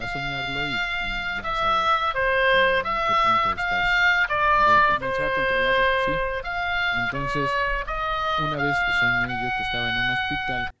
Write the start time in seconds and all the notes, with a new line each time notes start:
0.00 F5
1.43 E5
2.14 C5
2.84 E5
3.56 F5
4.28 D5
5.00 C5
6.43 F5
7.13 C#5
7.86 D#5
8.57 F5
9.28 F#5